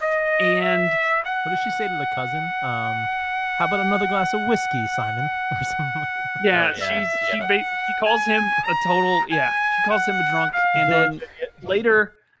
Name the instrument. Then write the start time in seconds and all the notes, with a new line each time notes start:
trumpet
0.00 D#5
0.61 E5
1.25 F#5
6.80 E5
7.41 F#5
8.04 G#5
8.64 A#5
9.30 G#5
9.90 F#5
10.52 F5